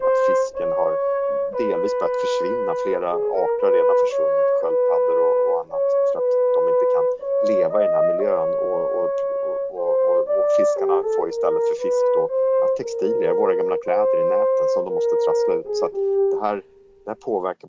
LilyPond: \new Staff \with { instrumentName = "horn" } { \time 4/4 \tempo 4 = 117 c''4 cis''2 b'4~ | b'2 gis'8 ais'8 b'4 | cis''4 b'2 cis''4 | b'2 cis''4 dis''4 |
cis''2. c''4 | d''4 g'8 a'8 ais'4 b'4 | c''4 ais'2 c''4~ | c''4 ais'4. gis'8 g'4 | }